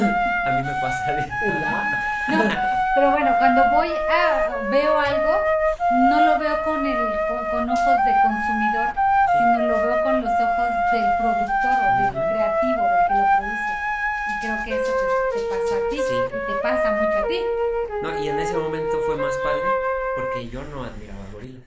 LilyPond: \new Staff \with { instrumentName = "flute" } { \time 4/4 \tempo 4 = 94 f''4 fis''4 gis''2 | fis''4 f''4 dis''4 cis''4 | dis''4 f''4 dis''2 | f''8 g''8 gis''4 g''8 f''8 dis''4 |
f''2 g''4 e''4 | f''8 g''8 gis''2 c''4 | ais'4 c''8 cis''8 dis''4 ais'4 | gis'4 ais'4 c''2 | }